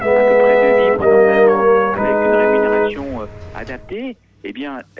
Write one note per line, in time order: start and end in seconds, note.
0.00 0.97 G#3
0.00 0.98 B3
0.00 1.00 G#4
0.00 0.97 E5
0.98 1.94 G3
0.98 1.95 A#3
0.98 1.96 A#4
0.98 1.47 D#5
1.47 1.96 C#5
1.95 2.93 G#3
1.95 2.92 D#4
1.95 2.93 G#4
1.95 2.93 B4